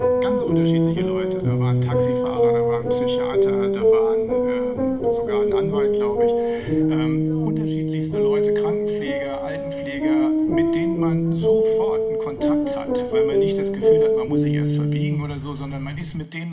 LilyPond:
\new Staff \with { instrumentName = "tuba" } { \time 4/4 \tempo 4 = 126 b4 e4 fis4 b,4 | b4 ais4 b4 g4 | a4 b4 c'8 ais8 gis8 g8 | gis4 ais4 dis2~ |
dis4 gis2 cis'4~ | cis'4 dis'4 e'4 e4 | a2 d'8 cis'8 b8 a8 | g4 a4 d2 | }